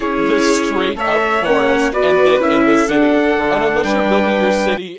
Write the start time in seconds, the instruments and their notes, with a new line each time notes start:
0.00 bassoon C#4, viola E4, violin G#4, trumpet C#5
0.95 bassoon A3, viola A4, violin C#5, trumpet E5
1.44 bassoon A#3, viola C#4, trumpet F#5
1.92 bassoon B3, viola F#4, violin B4, trumpet D5
2.38 bassoon C#4, viola E4, trumpet E5
2.65 violin A4
2.88 bassoon D4, viola D4, trumpet F#5
3.37 bassoon D3
3.83 bassoon G3, violin B4, trumpet G5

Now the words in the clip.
the straight up forest and then in the city. And unless you're building your city